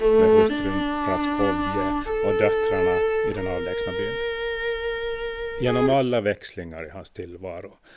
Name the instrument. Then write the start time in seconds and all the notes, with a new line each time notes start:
viola
0.00 A3
0.49 D4
2.05 A4
3.36 A#4
5.66 G#4